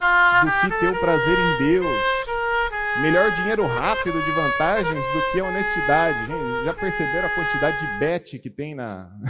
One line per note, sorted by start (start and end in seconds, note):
0.00 0.45 F4
0.45 0.68 G4
0.69 0.92 A4
0.92 1.80 A#4
1.80 2.25 C5
2.26 2.70 A#4
2.70 3.58 G#4
3.58 3.80 A#4
3.82 4.05 C5
4.05 4.72 C#5
4.75 4.82 C5
4.82 4.94 A#4
4.94 5.39 C5
5.42 6.29 G#4
6.29 6.74 A#4
6.77 8.11 G#4